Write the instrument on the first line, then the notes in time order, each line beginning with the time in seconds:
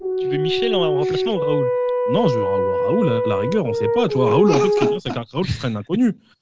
horn
0.00 F#4
1.33 B4
3.63 A#4
4.07 G#4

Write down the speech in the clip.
Tu veux Michel en remplacement ou Raoul? Non, je veux Raoul, à la rigueur, on sait pas. Tu vois, Raoul, en fait, ce qui est bien, c'est qu'un Raoul, serait un inconnu.